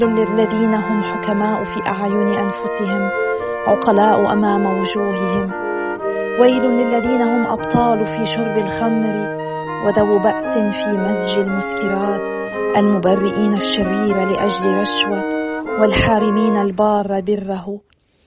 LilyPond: <<
  \new Staff \with { instrumentName = "trumpet" } { \time 4/4 \tempo 4 = 115 c''1 | d''4 dis''8 f''4 d''4 ais'8~ | ais'8 c''4 d''4 ais'4 dis''8~ | dis''8 f''2 g''4.~ |
g''2 ais''2 | gis''4 fis''4 f''4 dis''4~ | dis''4 cis''4 dis''4 f''8 fis''8 | gis''4 fis''4 f''8 dis''8 cis''4 | }
  \new Staff \with { instrumentName = "horn" } { \time 4/4 a'1 | ais'4. c''4 ais'4.~ | ais'8 a'4 ais'4 f'4 ais'8~ | ais'8 c''4 ais'2~ ais'8~ |
ais'2. dis''4~ | dis''4 c''4 gis'4 ais'4 | gis'8 fis'8 f'4 dis'4 gis'8 ais'8 | b'8 ais'4. c''4 ais'4 | }
  \new Staff \with { instrumentName = "trombone" } { \time 4/4 f'1~ | f'1~ | f'2~ f'8 d'4 dis'8~ | dis'4. d'4 dis'4.~ |
dis'2~ dis'8 f'8 fis'4 | dis'2 cis'2 | c'4 cis'4 gis'8 fis'8 f'4~ | f'4 dis'4 c'4 f'4 | }
  \new Staff \with { instrumentName = "tuba" } { \time 4/4 f1 | ais2 a8 ais8 c'8 d'8 | dis'8 f'4 ais4~ ais16 gis8. g8~ | g8 gis4 ais4 dis4.~ |
dis2. dis'4 | c'4 gis4 cis'4 g4 | gis4 ais4 c'4 cis'4 | d'4 dis'4 a4 ais4 | }
>>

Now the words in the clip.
للذين هم حكماء في أعين أنفسهم. عقلاء أمام وجوههم. ويل للذين هم أبطال في شرب الخمر. وذو بأس في مزج المسكرات. المبرئين الشرير لأجل رشوة. والحارمين البار بره.